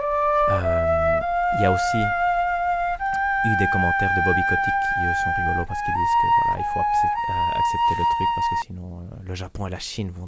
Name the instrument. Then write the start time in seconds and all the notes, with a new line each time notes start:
flute
0.00 D5
0.62 E5
1.20 F5
2.98 G5
5.68 G#5
5.94 A#5
6.56 G#5
7.14 A#5